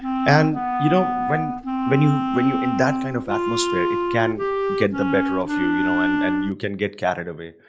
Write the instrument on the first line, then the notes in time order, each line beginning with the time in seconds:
clarinet
0.00 C4
0.52 B3
1.63 C4
3.26 F4
4.36 G4
4.89 C#4
5.45 D4